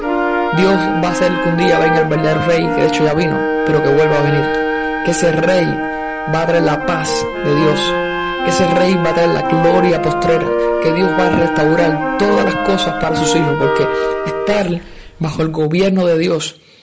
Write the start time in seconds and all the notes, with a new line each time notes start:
0.00 D4 F4 A#4 F5
0.52 D#4 G5
1.03 C4 C5 G#5
1.55 A#3 G4 G5
2.08 G#3 C5 F5
2.61 A#3 D4 A#4
3.12 D#3 D#4 G5
5.76 D#4
6.53 D4
6.79 C4 C5
7.05 A#3
7.32 G#3 F4 G#5
7.56 G3
7.85 F3
8.36 C4 G5
8.64 E4
8.87 F4 G#5
9.39 C4 E4 G5
9.65 A#3
9.92 G#3 F4 F5
10.43 A#3 A#4 D5
10.96 D#3 D#4 G5
11.49 D#4
11.75 D4
11.99 C4 C5
12.25 A#3
12.52 G#3 F5
13.03 A#3 D4 A#4
13.57 D#3 G4 D#5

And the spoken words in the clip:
Dios va a hacer que un día venga el verdadero rey, que de hecho ya vino, pero que vuelva a venir. Que ese rey va a traer la paz de Dios, que ese rey va a traer la gloria postrera, que Dios va a restaurar todas las cosas para sus hijos, porque estar bajo el gobierno de Dios